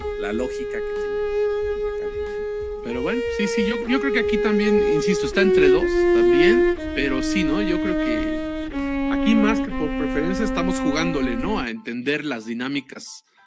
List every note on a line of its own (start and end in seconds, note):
0.00 2.89 G#4
2.89 3.86 A#4
3.87 5.32 G#4
5.34 5.78 F#4
5.78 6.75 F4
6.77 8.71 D#4
8.71 9.68 C#4
9.69 11.62 C4